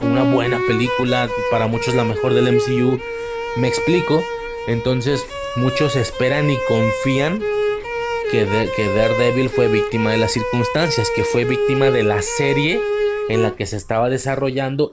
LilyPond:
\new Staff \with { instrumentName = "violin" } { \time 4/4 \tempo 4 = 142 cis'4 fis'4 b'8 cis''8 b'4 | ais'4 gis'2 ais'4~ | ais'1 | b'8 cis''2 c''4.~ |
c''4. gis'4 ais'4 gis'8 | ais'8 c''2 gis'4 ais'8~ | ais'8 b'4 ais'4. gis'4~ | gis'4 ais'4 gis'4. fis'8 | }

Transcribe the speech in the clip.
una buena película, para muchos la mejor del MCU. Me explico. Entonces, muchos esperan y confían que, que Daredevil fue víctima de las circunstancias, que fue víctima de la serie en la que se estaba desarrollando